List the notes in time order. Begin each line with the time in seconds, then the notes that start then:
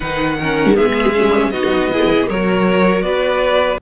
0.00 D#3 D#4 B4 F#5
0.37 C#4 A#4
0.74 G#3 B3 G#4 E5
1.14 C#4
1.50 B3 D#4 F#4 D#5
1.91 E4 G#4
2.28 F#3 F#4 A#4 C#5
3.02 B3 B4 D5